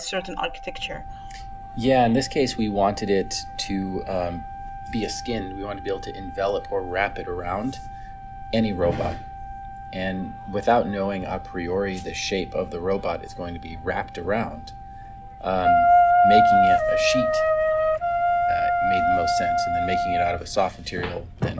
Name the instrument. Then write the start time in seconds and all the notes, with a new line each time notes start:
flute
0.00 G5
15.61 F5
16.78 D#5
17.99 F5